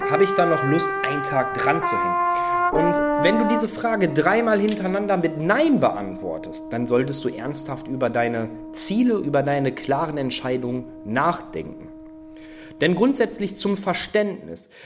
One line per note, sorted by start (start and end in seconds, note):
0.00 1.82 G4
1.82 2.73 F4
2.74 3.64 D4
3.64 14.09 D#4